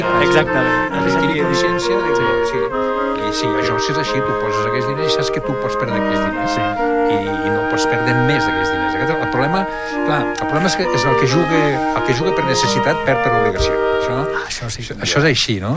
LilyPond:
<<
  \new Staff \with { instrumentName = "flute" } { \time 4/4 \tempo 4 = 133 c''8 ais'8 c''4 ais'4 c''4 | cis''2 c''4 ais'4~ | ais'4 c''2 ais'4 | c''4 dis''4 f''2 |
g''1~ | g''4. gis''4. g''4 | ais''4 gis''4 g''8 gis''8 ais''4~ | ais''4 f''4 dis''2 | }
  \new Staff \with { instrumentName = "oboe" } { \time 4/4 ais'4 a'4 ais'4 a'4 | ais'2 dis'2~ | dis'1~ | dis'4 ais'4 c''4 ais'4~ |
ais'1~ | ais'1 | d''4 dis''4 ais'4 dis''4~ | dis''4 d''4 ais'2 | }
  \new Staff \with { instrumentName = "clarinet" } { \time 4/4 f'4 dis'4 cis'4 f'4~ | f'4. g'8 gis'4. g'8~ | g'4 gis'2 g'4 | gis'4 dis'2 d'4 |
dis'1~ | dis'2 f'4 dis'4 | f'8 g'4 f'8 dis'8 f'8 g'8 gis'8 | ais'4. gis'8 g'2 | }
  \new Staff \with { instrumentName = "bassoon" } { \time 4/4 f2 fis4 f4 | ais2 c'8 cis'8 dis'4~ | dis'4 gis2 dis4 | gis4 g4 gis4 ais4 |
dis1~ | dis4 dis'4 d'4 dis'4 | b8 ais8 c'8 d'8 dis'4 dis8 f8 | g8 gis8 ais4 dis2 | }
>>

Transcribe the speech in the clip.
Ja. passa, Exactament. Has de Has de saber tenir dir- consciència de... Sí. Sí. sí. I sí, això és així, tu poses aquells diners i saps que tu pots perdre aquells diners Sí. i, i no pots perdre més d'aquells diners. Aquest, el problema, clar, el problema és que és el que juga, el que juga per necessitat perd per obligació. Això, Ah, això sí. això, això és així, no?